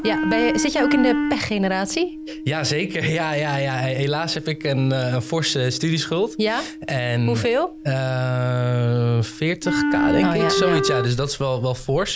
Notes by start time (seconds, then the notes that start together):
0.00 D#4
0.72 D4
1.42 D#4
9.63 D4
10.36 G4